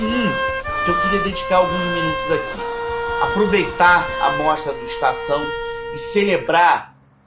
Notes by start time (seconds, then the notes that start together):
0.00 C5
0.63 D5
1.31 C5
2.57 A#4
3.89 C5
4.55 A#4